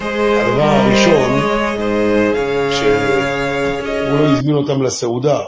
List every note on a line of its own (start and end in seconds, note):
0.00 0.59 G#3
0.00 0.59 G#4
0.00 0.59 C5
0.00 2.33 D#5
0.60 1.16 G3
0.60 0.88 A#4
0.60 1.18 A#4
0.88 1.18 C5
1.16 1.75 G#3
1.16 4.41 G#4
1.16 1.76 C#5
1.76 2.34 G#2
1.76 2.35 C5
2.33 3.79 C#3
2.33 4.41 C#5
2.33 3.80 F5
3.79 4.38 C#4
3.79 4.41 D#5